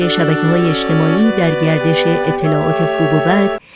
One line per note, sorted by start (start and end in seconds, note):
0.00 0.57 D4
0.00 1.78 F#4
0.00 1.20 A4
0.00 2.39 D5
0.61 1.21 C#4
1.21 2.40 B3
1.21 2.40 B4
1.78 3.58 G4
2.40 3.58 A3
2.40 3.58 C#5
2.40 3.58 E5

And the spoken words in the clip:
شبکه های اجتماعی در گردش اطلاعات خوب و بد